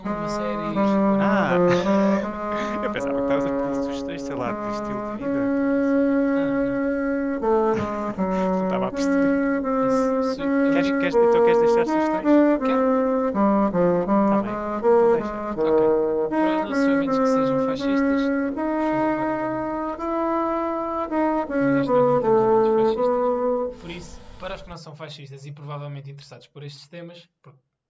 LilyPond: \new Staff \with { instrumentName = "bassoon" } { \time 4/4 \tempo 4 = 81 gis4 g4 f8 g8 gis4 | cis2 gis4 cis'4~ | cis'2 a8 gis8 fis4 | cis'4 c'4 cis'4 ais4 |
dis'8 d'8 c'4 g8 f8 g8 gis8 | ais8 gis8 dis4 dis'8 cis'8 c'4 | cis'4 dis'2 e'4~ | e'8 dis'8 cis'8 b8 a4 b4 | }